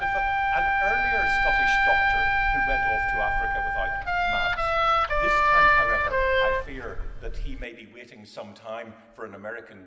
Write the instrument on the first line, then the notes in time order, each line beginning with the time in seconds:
oboe
0.00 G5
4.05 F5
4.56 E5
5.09 D5
6.10 C5